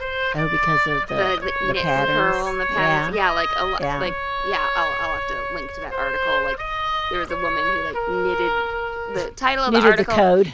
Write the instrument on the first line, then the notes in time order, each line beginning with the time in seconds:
oboe
0.00 C5
0.38 D5
1.08 D#5
1.40 C#5
1.75 C5
2.45 C#5
3.12 D#5
3.81 C#5
5.90 C5
6.58 D#5
7.29 C#5
7.93 A#4